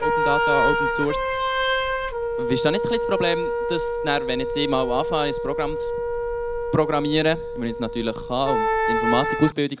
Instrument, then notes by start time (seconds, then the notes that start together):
oboe
0.00 A#4
1.09 C5
2.12 A#4
8.44 A4